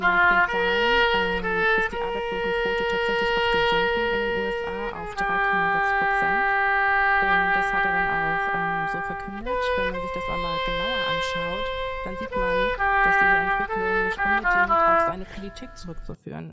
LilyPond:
\new Staff \with { instrumentName = "oboe" } { \time 4/4 \tempo 4 = 127 f'4 ais'2 a'4 | ais'1~ | ais'2~ ais'8 gis'8 g'4~ | g'1~ |
g'1 | b'4 c''2.~ | c''2 b'4 g'4~ | g'4 a'4 g'8 f'8 e'4 | }